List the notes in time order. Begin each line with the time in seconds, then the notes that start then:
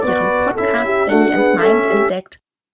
0.00 B3 F#4 B4 D5
0.53 E4 A4 E5
0.59 C#4
0.83 G4
1.06 A3 D4 F#4 F#5
1.33 B3 G#4
1.57 A3 C#4 A4 E5
1.87 G4